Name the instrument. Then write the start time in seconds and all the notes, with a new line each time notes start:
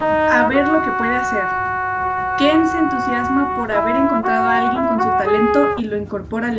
trombone
0.00 D#4
0.53 F#4
3.73 E4
4.23 F#4
4.75 E4
4.97 F#4
5.24 G#4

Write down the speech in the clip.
a ver lo que puede hacer. Ken se entusiasma por haber encontrado a alguien con su talento y lo incorpora al